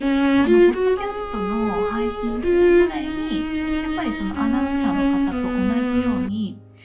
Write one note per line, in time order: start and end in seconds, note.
0.00 0.47 C#4
0.47 0.71 F4
0.73 0.96 F#4
0.96 2.41 G#4
2.43 2.88 F4
2.88 4.33 D#4
4.34 5.31 C#4
5.31 6.28 B3